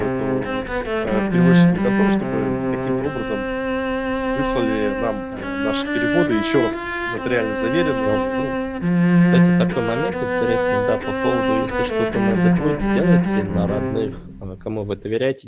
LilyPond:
\new Staff \with { instrumentName = "cello" } { \time 4/4 \tempo 4 = 136 c4 c'8 b8 a8 g8 f4 | g4 c2 c'4~ | c'1~ | c'16 cis'4 d'4 e'4 f'8.~ |
f'16 c'2.~ c'8. | f2 ais4 b4~ | b4 c'4. b8 a8 g8 | f8 d8 g8 f8 g8 f,8 c4 | }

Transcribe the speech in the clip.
в эту э, переводческую контору, чтобы каким-то образом выслали нам э, наши переводы еще раз нотариально заверенные. Ну, ну. Кстати, такой момент интересный, да, по поводу, если что-то надо будет, сделайте на родных, э, кому вы доверяете,